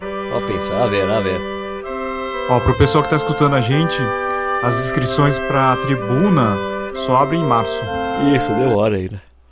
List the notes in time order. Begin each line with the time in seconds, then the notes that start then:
0.00 G3 G4 B4 D5
1.82 C4 C5 E5
2.30 B3
2.76 A3 A4 F5
3.67 B3 G4 D5 G5
4.60 C4 E5
5.08 C5
5.53 D5
5.98 G3 B4
6.90 C4 C5 E5
7.39 A#3
7.84 A3 C4 F5
8.32 D4